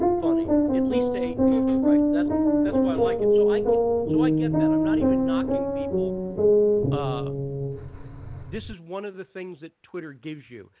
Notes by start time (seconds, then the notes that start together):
0.00 F4
0.21 E4
0.47 D4
0.68 C4
0.90 B3
1.38 C4
1.82 D4
2.30 D#4
2.45 D4
2.72 C4
2.97 A#3
3.18 G#3
3.65 A#3
4.06 D#3
4.53 D#4
5.00 C4
5.47 C#4
5.91 F#3
6.37 G#3
6.83 C#3